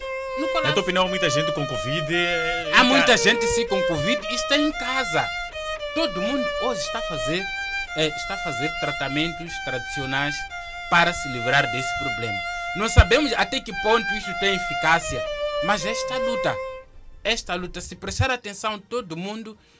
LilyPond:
\new Staff \with { instrumentName = "violin" } { \time 4/4 \tempo 4 = 114 c''2 d''4 dis''4 | f''4 d''4 ais'4 c''8 d''8 | dis''4 f''4. dis''8 d''4~ | d''4 dis''4 g''4 f''4~ |
f''2 g''2 | f''1~ | f''2 g''4 f''4~ | f''8 dis''8 d''4 c''2 | }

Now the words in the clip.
no colapso. Na tua opinião, muita gente com Covid. É há muita gente sim com Covid e está em casa. Todo mundo hoje está a fazer, é, está a fazer tratamentos tradicionais para se livrar desse problema. Não sabemos até que ponto isso tem eficácia, mas esta luta esta luta, se prestar atenção, todo mundo,